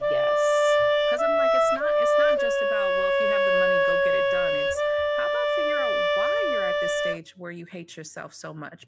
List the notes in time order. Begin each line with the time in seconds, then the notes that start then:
0.00 D5
1.17 E5
1.79 D5
2.37 C#5
4.75 D5